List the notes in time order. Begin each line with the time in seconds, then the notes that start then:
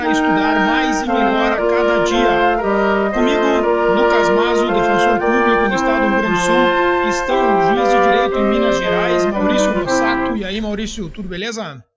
0.00 D#4 A#4 G5
1.04 A3 C4 C5 F5
1.32 D#5
1.56 A#3 F4 A#4 D5
2.10 A3 C5 F5
2.57 G3 G4 A#4 D#5
3.12 A3 F4 C5
3.62 A#3 A#4 D5
4.43 D#5
4.66 A3 C5 F5
5.18 A#3 D5 G5
5.70 C4 E4 C5
6.23 F3 F4 A5
6.74 F4
7.27 E4 G4 G5
7.75 B3 D5 F5
8.30 C4 C5 D#5
8.53 D5
8.81 F3 G#4 D#5
9.06 F4
9.31 G3 D4 B4 D5
9.55 D#4
9.72 F4
9.84 C3 E4 G4 C5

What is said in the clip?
a estudar mais e melhor a cada dia. Comigo, Lucas Mazo, defensor público no estado do Rio Grande do Sul, estão o juiz de direito em Minas Gerais, Maurício Rossato. E aí, Maurício, tudo beleza?